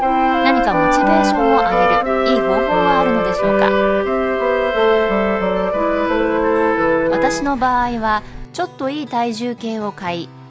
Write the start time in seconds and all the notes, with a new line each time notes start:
0.00 C4 E4 C5 G5
0.33 F5
0.69 B3 D4 D5 G5
0.99 G3 B4
1.33 A3 A4 C5 F5
1.69 B3 D5
2.00 C4 G4 E5
2.35 C5
2.69 F3 A4 D5
3.37 G3 G4 B4
4.04 C4 C5 E5
4.39 B3
4.72 A3 A4
5.08 G3
5.39 F#3 D5
5.72 G#3 E4 B4
6.07 A3 C5
6.43 A4
6.75 E3 B4
7.10 G#4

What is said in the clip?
何かモチベーションを上げるいい方法はあるのでしょうか？私の場合はちょっといい体重計を買い